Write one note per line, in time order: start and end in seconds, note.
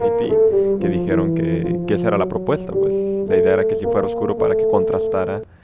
0.00 0.27 A#3
0.29 0.51 A3
0.51 0.78 G3
0.81 1.08 F3
1.08 1.62 E3
1.63 2.17 F3
2.17 2.71 F#3
2.72 3.27 G3
3.27 3.82 A3
3.83 4.37 A#3
4.37 5.43 A3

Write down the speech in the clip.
DP que dijeron que, que esa era la propuesta, pues la idea era que si fuera oscuro para que contrastara